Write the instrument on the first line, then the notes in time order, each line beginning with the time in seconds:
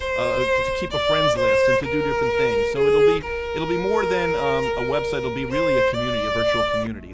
violin
0.00 C5
0.90 D5
1.36 C5
1.84 A#4
2.75 G#4
3.22 A#4
5.50 C5
5.93 D5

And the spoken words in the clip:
uh, to, keep a friends list and to do different things. So it'll be it'll be more than um, a website. It'll be really a community, a virtual community.